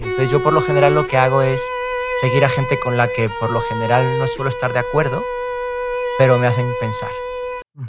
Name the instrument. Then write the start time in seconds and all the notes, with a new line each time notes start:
violin
0.03 F#4
1.08 B4
3.27 A#4
4.38 B4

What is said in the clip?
Y entonces yo por lo general lo que hago es seguir a gente con la que por lo general no suelo estar de acuerdo, pero me hacen pensar. Mm.